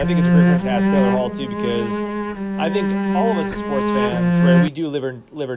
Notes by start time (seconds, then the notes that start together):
0.02 F3
0.59 G3
1.18 G#3
2.35 G3
3.53 G#3
4.11 F3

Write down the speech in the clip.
I think it's a great question to ask Taylor Hall too because I think all of us as sports fans, right, we do live or live or